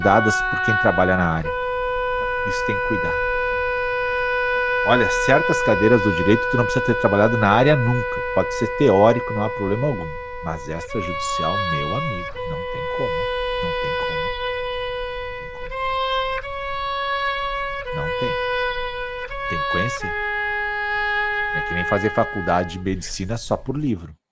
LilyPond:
\new Staff \with { instrumentName = "oboe" } { \time 4/4 \tempo 4 = 84 fis'2 b'2~ | b'1~ | b'1~ | b'2.~ b'16 cis''8.~ |
cis''4~ cis''16 b'2~ b'8.~ | b'2 c''4 cis''4~ | cis''4 b'2 cis''4 | gis'1 | }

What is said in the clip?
dadas por quem trabalha na área. Isso tem que cuidar. Olha, certas cadeiras do direito tu não precisa ter trabalhado na área nunca. Pode ser teórico, não há problema algum. Mas extrajudicial, meu amigo, não tem como. Não tem como. Não tem como. Não tem. Tem que conhecer. É que nem fazer faculdade de medicina só por livro.